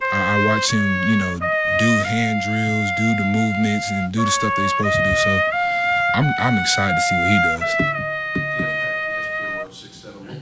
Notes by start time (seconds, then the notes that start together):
0.01 C5
0.66 C#5
1.40 D#5
2.03 F5
4.16 C#5
4.82 D#5
5.51 F5
6.21 F#5
6.88 F5
7.60 E5
7.93 D#5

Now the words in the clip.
I, I watch him, you know, do hand drills, do the movements, and do the stuff that he's supposed to do. So, I'm I'm excited to see what he does. Dan Peck, ESPN 1067.